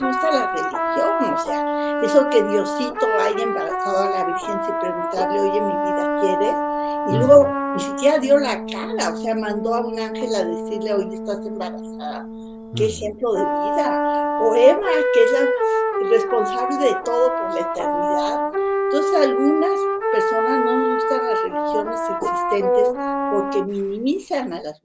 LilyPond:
\new Staff \with { instrumentName = "trombone" } { \time 4/4 \tempo 4 = 81 fis'4 e'4 d'2 | a'8 g'8 fis'4 e'4 d'4~ | d'2 cis'4 a4~ | a1~ |
a2 d'2 | b'4 a'8 g'8 fis'4 e'4 | d'4 g'2 a'4~ | a'4 d'8 e'8 f'8 b8 cis'4 | }